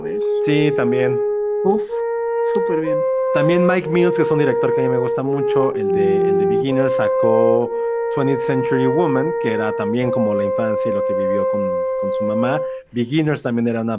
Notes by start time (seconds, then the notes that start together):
0.00 G#4
1.89 A#4
2.83 C5
3.81 A#4
5.24 G#4
5.71 G4
6.68 C5
7.61 A#4
10.00 C5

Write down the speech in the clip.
ver. Sí, también. Uf, súper bien. También Mike Mills, que es un director que a mí me gusta mucho, el de, el de Mm. Beginner, sacó 20th Century Woman, que era también como la infancia y lo que vivió con, con su mamá. Beginners también era una